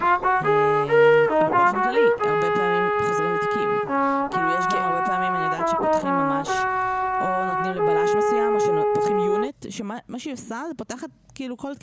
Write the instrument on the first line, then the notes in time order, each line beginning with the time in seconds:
trombone
0.00 F4
0.23 F#4
0.44 G#4
0.88 A#4
1.29 D#4
1.52 F4
1.74 F#4
1.93 A#4
2.19 G#4
3.87 C#4
4.32 F#4
5.58 E4
5.81 D#4
6.02 C#4
6.47 F#4
7.77 G#4